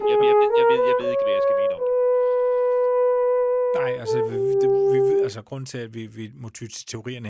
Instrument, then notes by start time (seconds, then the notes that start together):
horn
0.00 G#4
0.50 A#4
0.75 B4
1.00 C#5
1.78 B4
4.05 A4
4.30 G4